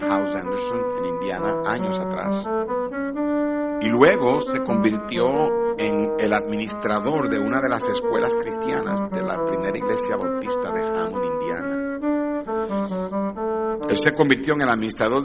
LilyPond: \new Staff \with { instrumentName = "bassoon" } { \time 4/4 \tempo 4 = 135 d'4 b2 e4 | fis4 g8 a8 b8 cis'8 d'4~ | d'4 b4 c'8 g8 gis8 f8 | ais4 dis2 gis4 |
cis'4. b8 ais4 a4 | g8 fis8 e4 b4 c'8 b8 | a4 b4 cis'4 d'4 | a8 g8 fis8 g8 a4 d4 | }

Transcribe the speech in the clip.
House Anderson, en Indiana, años atrás. Y luego se convirtió en el administrador de una de las escuelas cristianas de la primera iglesia bautista de Hammond, Indiana. Él se convirtió en el administrador